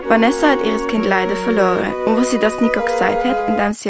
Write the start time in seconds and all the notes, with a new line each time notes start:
0.00 A#3 C#4 F#4 C#5
0.93 F#3 F#4 A#4
1.84 B3 B4 D#5
2.75 A#3 G#4 F5
3.26 G#3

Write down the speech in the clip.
Vanessa hat ihres Kind leider verloren und wo sie das Nico gesagt hat, indem sie